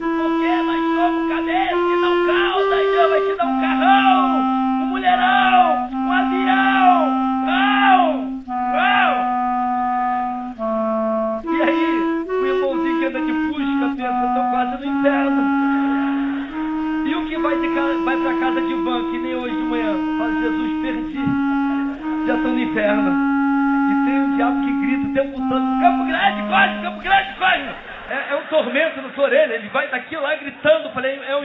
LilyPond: \new Staff \with { instrumentName = "clarinet" } { \time 4/4 \tempo 4 = 71 e'2 f'4 g'4 | c'2 b4 c'4~ | c'2 b2~ | b8 a4 e'4 fis'8 e'8 dis'8 |
cis'8 b4 cis'2 dis'8~ | dis'8 e'2~ e'8 dis'4~ | dis'4 cis'4 dis'4 cis'4~ | cis'2 c'4 gis4 | }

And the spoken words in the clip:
porque nós somos cabeça e não cauda, e Deus vai te dar um carrão, um mulherão, um avião. Uau! Uau! E aí, o irmãozinho que anda de fusca pensa, estou quase no inferno. E o que vai, de, vai para casa de van, que nem hoje de manhã, fala, Jesus, perdi. Já estou no inferno. E tem um diabo que grita o tempo todo, Campo Grande, corre, Campo Grande, corre. É, é um tormento na sua orelha, ele vai daqui lá gritando, falei, é o